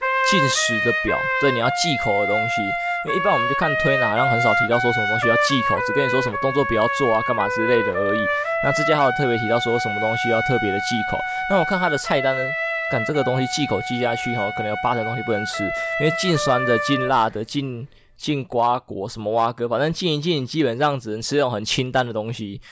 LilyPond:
\new Staff \with { instrumentName = "trumpet" } { \time 4/4 \tempo 4 = 112 c''4 dis''4 c''4 f''4~ | f''4.~ f''16 cis''4 dis''4 f''16~ | f''8. fis''4 d''8 cis''8 b'4 cis''16~ | cis''4.~ cis''16 b'4 d''4 e''16~ |
e''8. fis''2.~ fis''16~ | fis''2~ fis''8 e''4.~ | e''8 fis''2.~ fis''8~ | fis''4 e''4. d''4. | }